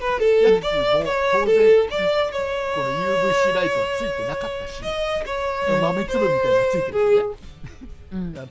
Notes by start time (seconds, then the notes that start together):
0.00 B4
0.19 A4
0.62 D5
1.05 C#5
1.46 A4
1.90 D5
2.32 C#5
4.82 D#5
5.26 C#5
6.07 C5
6.91 G#4